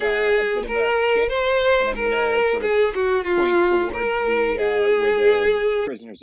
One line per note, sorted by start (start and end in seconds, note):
0.00 0.64 G#4
0.67 1.28 A#4
1.28 1.94 C5
1.95 2.60 A#4
2.61 2.93 G#4
2.95 3.24 F#4
3.24 3.90 F4
3.93 4.57 A#4
4.57 5.88 G#4